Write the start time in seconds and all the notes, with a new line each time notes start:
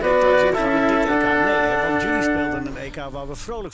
0.00 B3 F#4 B4 D5
0.53 C#4 E4 A4 E5
1.06 D4 F#5